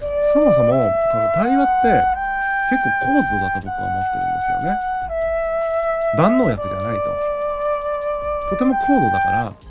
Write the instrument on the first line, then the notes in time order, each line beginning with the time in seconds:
flute
0.00 D5
0.71 E5
1.43 F#5
2.15 G5
3.64 F#5
5.08 E5
6.56 D5
8.70 G5